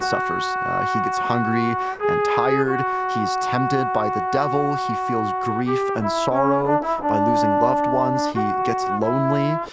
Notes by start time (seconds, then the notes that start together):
0.00 F#4
1.99 G#4
2.66 F#4
5.66 G4
6.01 E4
6.31 C#4
6.65 D4
6.82 E4
7.02 D4
8.35 F#4
9.01 E4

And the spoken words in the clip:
suffers. Uh, he gets hungry and tired. He's tempted by the devil. He feels grief and sorrow by losing loved ones. He gets lonely